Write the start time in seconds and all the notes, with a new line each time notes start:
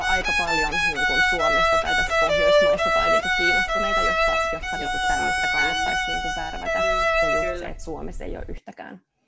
0.00 F#5
0.24 G#5
0.46 A5
0.71 G#5
0.96 F#5
1.38 E5
1.86 F#5
2.09 E5
2.29 D5
2.78 E5
3.22 F#5
3.68 E5
4.62 F#5
6.65 E5